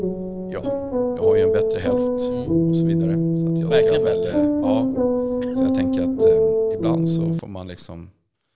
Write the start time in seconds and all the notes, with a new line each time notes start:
0.00 F#3
0.63 C#4
0.91 B3
1.19 A3
1.84 B3
2.47 E3
3.68 A3
4.33 D4
4.62 C4
4.95 B3
5.55 C4
6.18 A3
6.79 E3